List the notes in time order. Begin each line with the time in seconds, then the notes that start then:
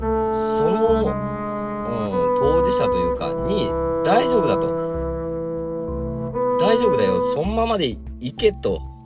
0.00 A3
1.04 G#3
2.10 B3
3.19 E3
6.32 B3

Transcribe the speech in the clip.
その、うん、当事者というか、に、大丈夫だと。大丈夫だよ。そのままでいけと